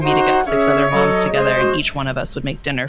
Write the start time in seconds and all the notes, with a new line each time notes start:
0.00 D#4 F#4 C5 F#5
0.45 C#4 G#4 C#5 E5
0.89 F#3 A4 D#5
1.30 G#3 G#4 C5
1.55 F#4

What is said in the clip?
me to get six other moms together and each one of us would make dinner